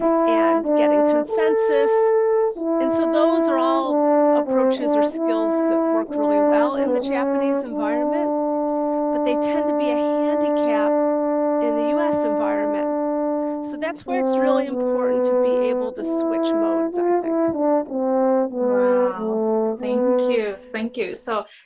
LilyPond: \new Staff \with { instrumentName = "horn" } { \time 4/4 \tempo 4 = 94 e'4 d'4 a'2 | e'2 d'4 c'8 d'8 | e'4. d'4 cis'16 b16 cis'4 | d'1~ |
d'1~ | d'2 c'4 b4~ | b4 e'4. f'8 e'8 d'8 | c'4 b4 a4 b4 | }